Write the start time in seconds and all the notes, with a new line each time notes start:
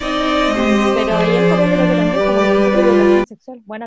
0.00 C4 D#4 D5 D#5
0.53 G4 C5
1.09 F3 G#4 D5
1.62 D4
2.14 G3 G4 B4
2.74 F4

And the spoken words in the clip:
Mm, pero ahí en Corea creo que también como que tampoco hay educación sexual, bueno,